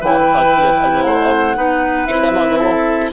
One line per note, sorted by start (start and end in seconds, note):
0.00 1.04 E3
0.00 1.55 E4
0.00 1.03 B4
0.00 1.02 G5
1.02 1.55 A3
1.02 1.56 C5
1.02 2.06 F#5
1.55 2.07 B3
1.55 2.07 D#4
1.55 2.59 B4
2.06 3.11 C4
2.06 3.12 E4
2.06 3.09 E5
2.59 3.11 A4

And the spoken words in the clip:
morgen passiert. Also ähm, ich sag mal so, ich